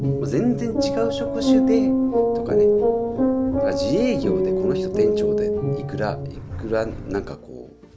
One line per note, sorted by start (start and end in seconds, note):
0.00 0.70 C#3
0.74 1.44 C#4
1.44 2.12 C4
2.12 2.47 A#3
2.49 2.81 G#3
2.81 3.16 A#3
3.17 3.52 C4
3.52 4.22 C#4
4.22 4.92 F#3
4.93 5.61 G#3
5.61 6.31 C#3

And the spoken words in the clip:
まあ、全然違う職種でとかね。だから自営業でこの人店長でいくらいくらなんかこ